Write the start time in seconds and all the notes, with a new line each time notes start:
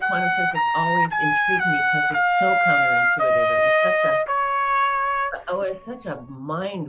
0.00 F#5
0.55 A#5
1.10 G#5
1.59 F#5
2.13 F5
3.19 D#5
4.27 C#5